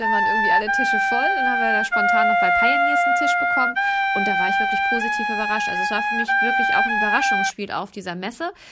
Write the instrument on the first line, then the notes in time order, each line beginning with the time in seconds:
trumpet
0.00 A5
0.66 G5
1.90 F5
3.75 G5
4.99 G#5
6.27 G5
6.88 G#5
7.19 G5